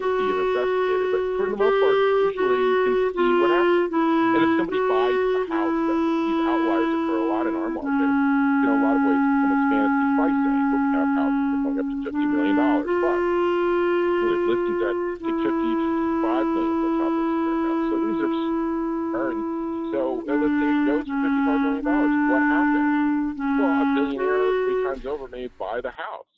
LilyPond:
\new Staff \with { instrumentName = "clarinet" } { \time 4/4 \tempo 4 = 77 fis'2 g'4 fis'4 | f'4 e'4 fis'4 e'4~ | e'2 cis'2~ | cis'2.~ cis'8 d'8~ |
d'8 f'2. e'8~ | e'1~ | e'2 d'4 cis'4 | d'2 cis'4 fis'4 | }